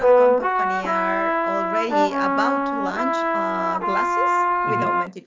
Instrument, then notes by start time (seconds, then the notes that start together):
trombone
0.01 B3
0.41 F#4
0.86 E4
1.90 D4
2.10 C#4
2.96 E4
3.81 F4